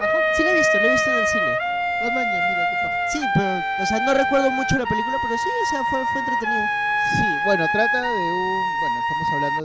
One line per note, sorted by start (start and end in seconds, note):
0.00 1.59 D#5
1.59 3.19 F5
3.20 4.80 G5
4.84 6.43 A#5
6.43 8.03 G#5
8.03 9.60 A#5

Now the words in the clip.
Ajá. sí la he visto la he visto en el cine La maña, mira qué paja. sí pero o sea no recuerdo mucho la película pero sí o sea fue fue entretenida Sí, bueno, trata de un... Bueno, estamos hablando